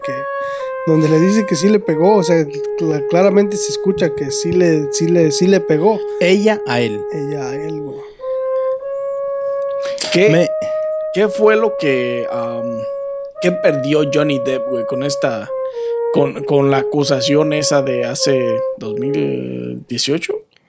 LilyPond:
\new Staff \with { instrumentName = "horn" } { \time 4/4 \tempo 4 = 99 cis''4 c''2 ais'4 | gis'1~ | gis'1~ | gis'4. c''4 cis''4.~ |
cis''8 dis''2 cis''4.~ | cis''2 dis''4 cis''4~ | cis''4. c''8 ais'4 gis'4 | cis''2 c''4 gis'4 | }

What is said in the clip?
que, donde le dice que sí le pegó, o sea, cl- claramente se escucha que sí le, sí le, sí le pegó Ella a él. ella a él, güey. ¿Qué, Me- ¿Qué fue lo que, qué perdió Johnny Depp, güey, con esta, con, con la acusación esa de hace 2018?